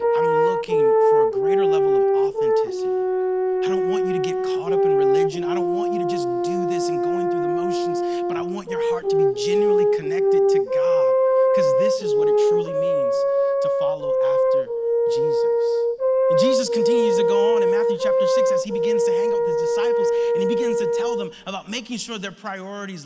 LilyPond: \new Staff \with { instrumentName = "horn" } { \time 4/4 \tempo 4 = 90 ais'4 a'4 g'4. a'8 | fis'2. g'4 | f'1~ | f'4 ais'8 g'8 gis'4 g'4 |
c''2 gis'4 cis''4~ | cis''4 c''4 ais'2 | c''4 ais'2 c''4 | ais'1 | }